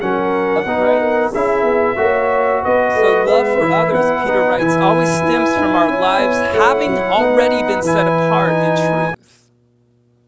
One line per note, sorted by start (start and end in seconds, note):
0.00 0.65 F#3
0.00 0.66 C#4
0.00 0.66 A#4
0.00 1.30 F#5
0.65 1.30 B3
0.65 1.32 D#4
0.65 0.99 B4
0.99 1.30 A#4
1.30 1.63 C#4
1.30 1.96 E4
1.30 1.95 G#4
1.30 2.64 E5
1.63 1.95 B3
1.96 2.62 A#3
1.96 3.26 F#4
1.96 2.62 C#5
2.62 2.95 B3
2.62 5.88 B4
2.62 3.27 D#5
2.95 3.25 A3
3.25 3.58 G#3
3.25 3.60 B3
3.25 3.92 E5
3.58 3.90 E3
3.58 4.26 E4
3.91 4.57 B3
3.91 4.58 F#5
4.27 4.60 D#4
4.58 5.22 E3
4.58 7.19 E4
4.58 6.53 G#5
5.22 5.54 E4
5.56 5.88 D#4
5.88 6.17 C#4
5.88 7.20 C#5
6.17 6.50 B3
6.52 6.85 A3
6.52 7.84 F#5
6.86 7.16 F#3
7.16 7.81 B3
7.16 7.84 D#4
7.16 9.14 B4
7.81 9.11 E3
7.81 8.46 E4
7.81 9.14 G#5
8.46 9.11 D#4